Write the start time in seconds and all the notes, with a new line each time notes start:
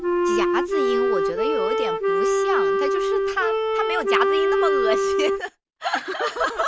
0.00 F4
0.67 G4
1.33 A4
2.00 G4
3.39 A4
4.04 G4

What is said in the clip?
夹子音，我觉得又有点不像，他就是他，他没有夹子音那么恶心。